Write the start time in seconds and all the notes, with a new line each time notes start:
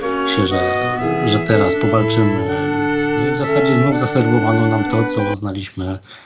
0.00 A#3 C#4 F#4 C#5
0.47 B3 D#5
0.97 E3 G#4 E5
1.47 A3 C#4 A4
1.72 D4
1.96 A2 E4
2.44 D3 D4 F#5
3.41 A3 C#4 E5
3.88 D4 F#5
4.39 C#4
4.86 B3 B4
5.17 G5